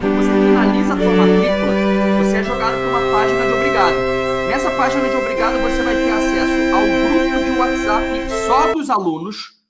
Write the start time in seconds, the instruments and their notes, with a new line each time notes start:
0.00 cello G3, viola B3, violin D4 G4
0.95 cello F#3, viola D4, violin A4 D5
1.46 cello G3, viola G4, violin B4
2.43 cello C3, violin C5 E5
5.36 cello C4, viola E4, violin G5
8.29 viola A4, violin E5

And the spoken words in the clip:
Quando você finaliza a tua matrícula, você é jogado para uma página de obrigado. Nessa página de obrigado, você vai ter acesso ao grupo de WhatsApp só dos alunos,